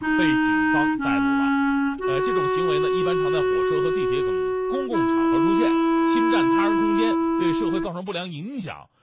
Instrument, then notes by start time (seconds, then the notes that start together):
clarinet
0.01 D#4
0.97 C#4
1.98 F#4
4.90 E4